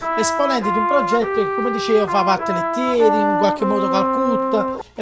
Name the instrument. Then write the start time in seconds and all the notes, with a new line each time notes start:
trombone
0.01 E4
0.61 F4
1.22 G4
2.07 F4
2.38 E4
2.98 D4
3.58 C4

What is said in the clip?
esponente di un progetto che, come dicevo, fa parte Lettieri, in qualche modo Calcutta e